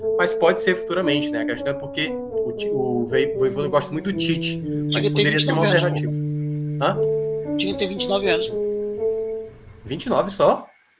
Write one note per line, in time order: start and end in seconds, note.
0.00 1.02 A3
1.02 1.53 D4
1.56 2.06 C#4
2.06 2.31 B3
2.31 2.56 A3
2.56 3.07 G#3
3.10 3.34 A3
3.34 3.59 G3
3.59 4.11 F#3
4.12 4.61 E3
4.61 6.92 D3
6.94 7.45 A3
7.45 7.70 D4
7.71 7.96 C#4
7.96 8.22 B3
8.23 8.48 A3
8.48 8.97 G#3
8.97 9.48 A3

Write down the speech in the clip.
mas pode ser futuramente, né? A questão é porque o, o Voivoda gosta muito do Tite. Mas poderia ser uma alternativa. Anos, Hã? Tinha que ter 29 anos, mano. 29 só?